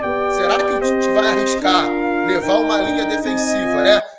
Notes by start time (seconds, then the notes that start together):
0.00 B3 G4 D5 G5
0.80 C4 C5 D#5
1.59 D4 F4 A#4 F5
2.41 D#4 G5
2.84 D4
3.23 C4 D#5 G#5
3.60 F4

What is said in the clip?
Será que o Tite vai arriscar levar uma linha defensiva, né?